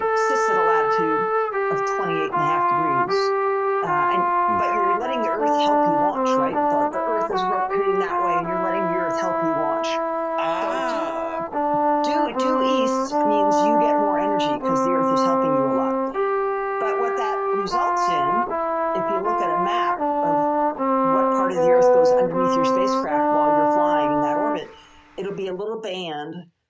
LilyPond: \new Staff \with { instrumentName = "trombone" } { \time 4/4 \tempo 4 = 78 a'2 g'4 f'4 | g'4 f'4. e'8 d'4 | c'8 d'8 e'8 fis'8 g'8 f'8 e'4~ | e'2. d'4 |
c'4 d'2 c'4~ | c'4 g'2 f'4 | e'4 f'4 d'4 c'4 | b4 c'4 d'2 | }